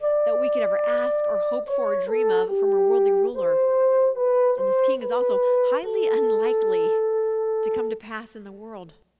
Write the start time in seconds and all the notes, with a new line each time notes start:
0.00 D5
1.67 C#5
2.07 A4
2.48 G4
3.34 C5
4.15 B4
4.57 C5
5.00 B4
5.83 A4